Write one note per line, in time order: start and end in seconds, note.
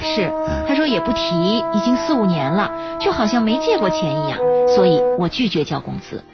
0.00 0.87 D#4
0.87 3.47 E4
3.47 4.34 D#4
4.34 5.21 B3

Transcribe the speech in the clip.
是，他说也不提，已经四五年了，就好像没借过钱一样。所以我拒绝交工资。